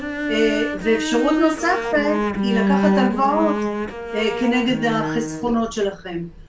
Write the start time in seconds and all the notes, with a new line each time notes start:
0.00 D4
0.81 D#4
1.57 A#3
1.95 G#3
2.36 G3
3.11 G#3
3.89 A#3
4.69 D#3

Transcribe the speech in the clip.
אה, ואפשרות נוספת היא לקחת הלוואות אה, כנגד החסכונות שלכם.